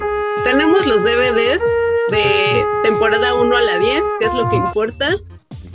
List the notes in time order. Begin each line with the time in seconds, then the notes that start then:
0.00 G#4
1.59 A#4
2.11 G#4
4.22 F4